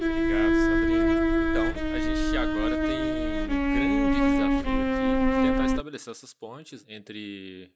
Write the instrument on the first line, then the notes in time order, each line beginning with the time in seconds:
viola
0.00 E4
1.75 D#4
3.48 C#4
4.64 C4